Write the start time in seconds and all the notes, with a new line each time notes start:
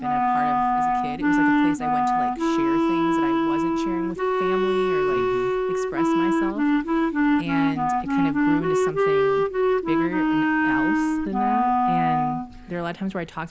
0.00 B3
1.18 D4
1.77 B3
2.36 E4
4.15 F#4
5.92 E4
6.53 D4
6.84 E4
7.12 D4
7.44 C#4
7.73 B3
8.04 C#4
8.32 D4
8.60 F#4
8.93 G4
9.50 F#4
9.82 E4
10.09 D#4
11.30 B3